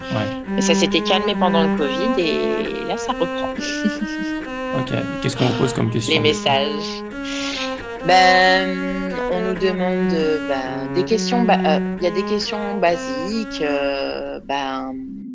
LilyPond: \new Staff \with { instrumentName = "cello" } { \time 4/4 \tempo 4 = 135 c'4 g4 gis4 g4 | c'4 a4 ais4 c'4 | d'4 dis'4 c'4 cis'4 | ais4 gis2. |
cis'4 c'8 ais8 c'4 cis'4~ | cis'8 b8 a8 gis8 fis4 cis'4 | cis4 fis2 gis4 | ais4 c'4 cis'2 | }